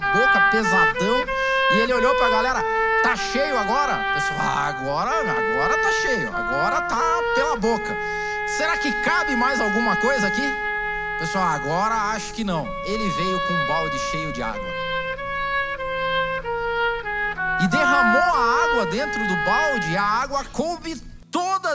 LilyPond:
\new Staff \with { instrumentName = "oboe" } { \time 4/4 \tempo 4 = 95 g'4 a'8 b'8 c''4 b'4 | a'4 g'2. | a'2 f'4 ais'4 | gis'1~ |
gis'1 | cis''2. c''4 | cis''4 c''4 ais'4 gis'8 fis'8 | f'4 ais'4 gis'2 | }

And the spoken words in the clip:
boca pesadão. E ele olhou para a galera: Tá cheio agora? Pessoal, ah, agora, agora tá cheio, agora tá pela boca. Será que cabe mais alguma coisa aqui? Pessoal, agora acho que não. Ele veio com um balde cheio de água. E derramou a água dentro do balde, e a água coube toda